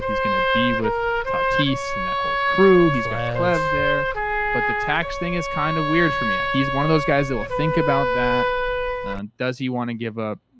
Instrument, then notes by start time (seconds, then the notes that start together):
oboe
0.00 C5
0.82 A#4
1.25 C5
1.65 C#5
3.34 C5
4.14 G#4
5.02 C#5
7.49 B4